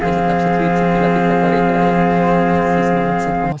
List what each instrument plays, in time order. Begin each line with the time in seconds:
0.00 cello F3 C4, trumpet G#4, flute F5